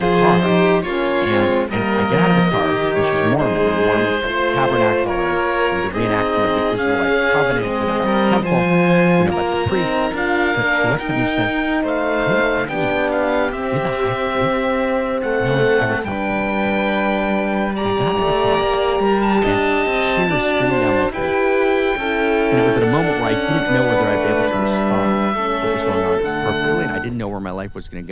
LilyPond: <<
  \new Staff \with { instrumentName = "oboe" } { \time 4/4 \tempo 4 = 71 c''4 cis''4 dis''4. cis''8 | c''2 cis''4 dis''4 | f''4 dis''4 gis''4 ais''4 | f''4 g''4 f''4 g''8 f''8 |
e''2 fis''4 g''4~ | g''4 ais''4.~ ais''16 a''4~ a''16~ | a''4 g''2 fis''4~ | fis''4 e''2 fis''4 | }
  \new Staff \with { instrumentName = "violin" } { \time 4/4 gis'8 g'8 f'4 ais'4 g'4 | gis'4 c''4 ais'4 gis'4~ | gis'4. ais'8 c''4 ais'4~ | ais'2 c''4 g'4~ |
g'2 a'4 b'4~ | b'4 d''4. ais'8 dis''4 | d''8 c''8 b'4 a'2 | b'2 a'2 | }
  \new Staff \with { instrumentName = "horn" } { \time 4/4 f'8 dis'8 cis'8 c'8 ais4 dis'4~ | dis'4 f'2 dis'4 | cis'4 c'4 f'4. dis'8 | f'8 d'8 dis'2 d'4 |
c'2. d'4~ | d'4 g'2. | fis'4 g'4 e'4 d'4~ | d'2 cis'4 a4 | }
  \new Staff \with { instrumentName = "cello" } { \time 4/4 f4 ais8 gis8 g8 f8 dis4 | gis4 a4 ais4 c'4 | cis'4 gis8 g8 f4 ais8 c'8 | d'8 ais8 dis'4 a4 b4 |
c'2 a4 g4~ | g4. a8 ais8 g8 d'8 c'8 | d'4 e'4 cis'4 d'8 cis'8 | b8 a8 g4 a4 d4 | }
>>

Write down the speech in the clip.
the car and and I get out of the car and she's Mormon and Mormon's about the tabernacle and you know the reenactment of the Israelite covenant and about the temple, you know about the priest. So she looks at me and she says, "Who are you? Are you the high priest?" No one's ever talked to me like that. And I got out of the car tears streaming down my face. And it was at a moment where I didn't know whether I'd be able to respond to what was going on appropriately and I didn't know where my life was going to